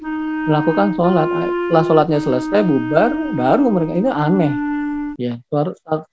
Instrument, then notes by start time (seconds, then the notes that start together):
clarinet
0.00 D#4
1.00 F4
2.08 D#4
4.12 D4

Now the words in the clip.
melakukan sholat. Setelah sholatnya selesai bubar baru mereka ini aneh. Ya